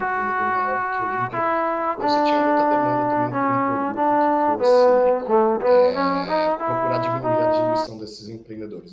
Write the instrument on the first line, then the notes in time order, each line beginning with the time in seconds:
trombone
0.00 F#4
1.32 E4
2.01 D4
3.31 C#4
3.95 D4
4.58 B3
5.27 A3
5.61 B3
5.93 C#4
6.27 D#4
6.59 E4
7.23 D#4